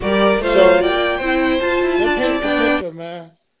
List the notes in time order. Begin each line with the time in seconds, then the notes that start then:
0.00 G3 G4 A#4 D5
0.37 A3 F4 C5 F5
0.80 A#3 D5 G5
1.17 C4 E4 C5
1.60 F4 A5
1.81 E4
2.02 D4 D5
2.20 C4 E4
2.41 B3 D4 G5